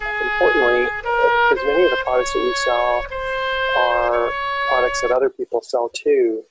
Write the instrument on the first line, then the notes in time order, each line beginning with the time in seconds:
oboe
0.00 G#4
1.04 A#4
1.55 C5
2.05 C#5
3.10 C5
4.11 C#5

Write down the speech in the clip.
importantly, because many of the products that we sell are products that other people sell too.